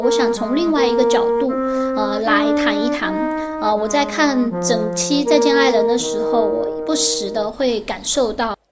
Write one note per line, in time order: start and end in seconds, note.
0.00 0.35 A#3
0.35 0.72 G#3
0.75 1.47 A#3
1.47 2.22 C4
2.25 3.00 D4
3.00 3.75 D#4
3.76 4.50 G#3
4.50 5.24 F3
5.24 5.98 A#3
5.98 7.48 D#3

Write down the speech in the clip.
我想从另外一个角度，呃，来谈一谈。呃，我在看整期《再见爱人》的时候，我不时的会感受到。